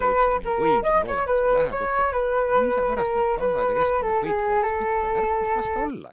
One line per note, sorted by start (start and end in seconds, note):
0.00 0.41 B4
0.44 0.82 A#4
0.82 1.04 D#5
1.07 1.26 C#5
1.26 1.68 B4
1.71 2.12 C#5
2.12 2.96 B4
2.96 3.38 A#4
3.39 4.02 B4
4.02 4.23 A4
4.25 4.62 G#4
4.62 5.89 A4